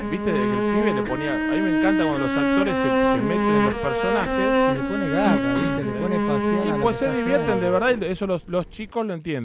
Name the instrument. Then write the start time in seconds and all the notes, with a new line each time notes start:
cello
0.00 G#3
1.08 D#4
2.15 C#4
2.67 C4
3.19 G#3
3.71 A#3
4.24 C4
4.76 C#4
5.81 G#3
6.86 A#3